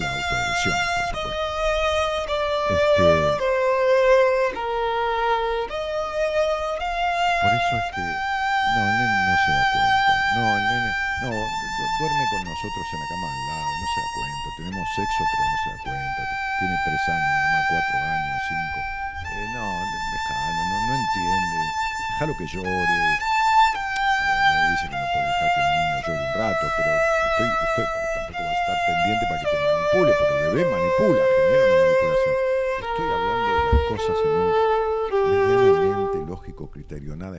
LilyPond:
\new Staff \with { instrumentName = "violin" } { \time 4/4 \tempo 4 = 53 f''4 dis''4 d''4 c''4 | ais'4 dis''4 f''4 g''4~ | g''2 a''4 ais''4~ | ais''4 a''4 g''2~ |
g''4 a''2. | gis''8 a''8 g''4 f''4 e''4~ | e''4 f''4 d''4 c''4~ | c''4 ais'4 a'4 g'4 | }